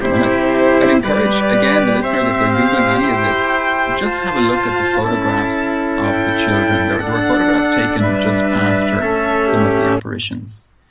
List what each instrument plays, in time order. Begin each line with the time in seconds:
0.00 bassoon C3, cello E4, trumpet G4, violin C5
1.00 bassoon G3, cello G4, trumpet B4, violin D5
2.01 bassoon C4, trumpet C5, violin E5
2.52 violin F5
3.01 bassoon E4, violin G5
4.00 bassoon F4, cello F4, violin A5
5.03 bassoon C#4, cello E4, trumpet A4
6.02 violin G5
6.98 bassoon D4, cello D4, violin F#5
7.99 bassoon G3, trumpet B4, violin E5
9.00 bassoon A3, cello C#4, trumpet A4
9.47 trumpet G4